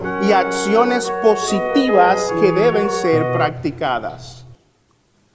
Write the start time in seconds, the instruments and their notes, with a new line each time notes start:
0.00 tuba F#3, trombone C#4, horn A#4, trumpet F#5
1.04 trombone F#4, trumpet C#5
1.47 tuba B3, horn B4, trumpet D#5
1.69 tuba A#3
1.86 tuba G#3, trombone G#4
2.07 tuba F#3
2.28 tuba E3, trumpet C#5
2.69 tuba F#3, trombone F#4, horn A#4
3.11 tuba B2, horn B4, trumpet D#5